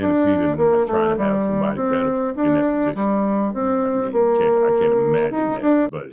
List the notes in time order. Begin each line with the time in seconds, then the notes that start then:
0.00 D4
0.56 A#3
0.86 A3
1.17 G3
1.75 C4
2.35 D4
2.95 G3
3.53 C4
4.12 A#3
5.30 D#4
5.61 D4